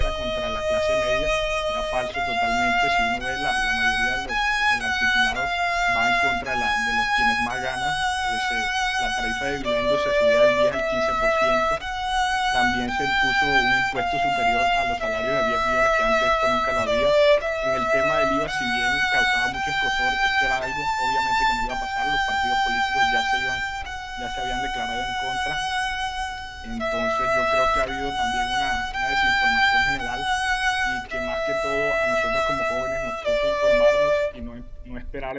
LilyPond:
\new Staff \with { instrumentName = "violin" } { \time 4/4 \tempo 4 = 56 dis''2 f''4 fis''4 | gis''8 fis''8 f''4 gis''4 fis''4~ | fis''4 d''4 e''4 fis''4 | g''4 f''4 e''4.~ e''16 d''16~ |
d''16 e''4 fis''4 g''4 a''8.~ | a''16 g''2 fis''4.~ fis''16~ | fis''4 e''4 fis''4 g''4 | fis''4 e''2 d''4 | }